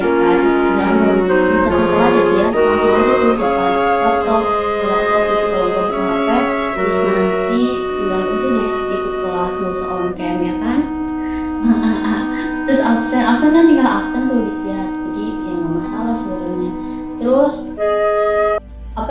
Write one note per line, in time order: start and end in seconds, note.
0.00 0.43 A#3
0.00 1.26 C#4
0.00 0.84 F4
0.00 1.26 A#4
0.43 0.83 G#3
0.83 1.68 F#3
0.83 1.70 F#4
1.27 1.68 D#4
1.27 1.70 C5
1.68 2.52 F3
1.68 2.52 F4
1.68 2.53 G#4
1.68 2.52 C#5
2.52 3.36 D#3
2.52 3.36 F#4
2.52 2.94 A#4
2.52 3.36 D#5
2.94 3.36 C5
3.36 4.21 C#3
3.36 6.74 G#4
3.36 4.21 C#5
3.36 4.24 F5
4.21 5.89 G#3
4.21 5.90 C5
4.21 5.90 D#5
5.89 6.74 C#4
5.89 6.76 C#5
5.89 7.59 E5
6.75 7.60 F#3
6.75 10.13 F#4
6.75 7.60 A#4
7.60 18.58 B3
7.60 18.58 B4
7.60 10.13 D#5
10.13 17.75 D#4
10.13 17.74 F#5
17.76 18.58 G#4
17.76 18.58 D#5